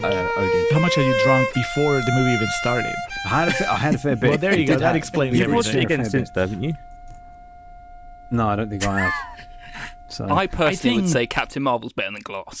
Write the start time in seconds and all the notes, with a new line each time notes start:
0.00 A#4
0.74 C5
1.53 F5
3.09 G5
3.83 F5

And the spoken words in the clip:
uh, Odeon. how much are you drunk before the movie even started? I had a, fa- I had a fair bit. Well, there you go. That explains it You've watched everything. it have a again since, though, haven't you? No, I don't think I have. So I personally would think- say Captain Marvel's better than Glass.